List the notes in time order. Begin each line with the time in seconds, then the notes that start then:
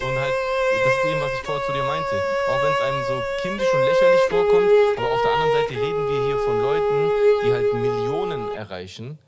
0.00 C5
1.44 C#5
3.58 C5
4.31 G#4
4.97 A#4
5.74 G#4